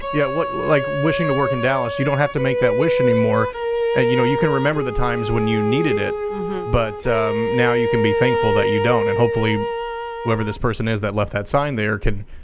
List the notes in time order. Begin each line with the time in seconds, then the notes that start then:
0.00 C#5
2.36 B4
3.52 A#4
4.73 G#4
7.03 A#4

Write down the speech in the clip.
yeah, what like wishing to work in Dallas. You don't have to make that wish anymore. And you know you can remember the times when you needed it, Mm-hmm. but um, now you can be thankful that you don't. And hopefully, whoever this person is that left that sign there can